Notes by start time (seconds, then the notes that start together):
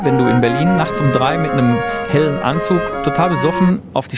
0.00 A#3 C#4 A#4 F#5
0.21 C4 D#4
0.41 C#4 F4 G#4 F5
0.64 F#4 A#4
0.81 G#3 G#4 C5 D#5
1.22 C#4 C#5 F5
1.46 C4
1.64 A#3 A#4
1.87 G#3
2.06 F#3 D#5
2.48 G#3 G#4 C5
2.87 C#3 C#5 F5
3.30 F#3 F#4 A#5
3.50 F4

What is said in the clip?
Wenn du in Berlin nachts um drei mit einem hellen Anzug total besoffen auf die